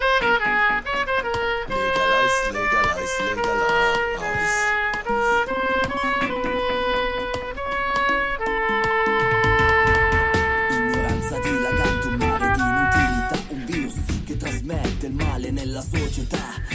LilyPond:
\new Staff \with { instrumentName = "oboe" } { \time 4/4 \tempo 4 = 143 c''8 ais'8 gis'4 cis''8 c''8 ais'4 | c''2 d''4 c''4 | ais'2 gis'2 | ais'4 c''4 cis''4 b'4~ |
b'2 cis''2 | a'1~ | a'2. b'4~ | b'4 a'8 g'8 fis'2 | }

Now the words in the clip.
Legalize, legalize, legalize. Male nella società,